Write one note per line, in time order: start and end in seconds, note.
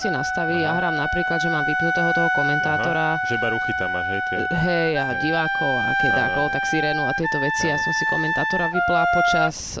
0.00 4.93 F#5
4.93 7.21 G5
7.22 8.73 A5
8.73 9.49 F5